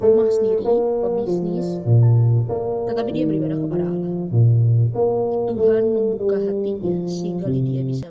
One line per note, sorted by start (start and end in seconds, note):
0.00 0.62 A3
0.64 1.25 A#3
1.25 1.85 F3
1.85 2.47 A#2
2.49 3.10 A#3
3.10 3.70 D#3
3.70 4.31 F3
4.31 4.93 A#2
4.95 5.56 A#3
5.57 6.18 A3
6.18 6.80 G3
6.82 7.44 F3
7.45 8.03 C3